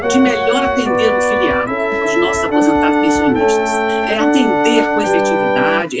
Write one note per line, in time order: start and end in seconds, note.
0.00 0.84 A#3
0.00 1.65 F#4
0.00 0.83 C#5
0.00 0.85 F#5
0.84 1.67 B3
0.84 1.68 B4
0.84 1.66 D5
1.65 2.49 C#4
1.65 2.48 E4
1.65 5.01 A4
1.65 2.49 E5
2.49 3.33 D4
2.49 3.34 D4
2.49 3.34 F#5
3.35 4.16 A3
3.35 4.18 C#4
3.35 4.18 G5
4.16 5.82 D4
4.16 5.01 D4
4.16 5.02 F#5
5.03 5.82 G3
5.03 5.82 B4
5.03 5.82 G5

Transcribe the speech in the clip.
de melhor atender o filiado, aos nossos aposentados e pensionistas. É atender com efetividade,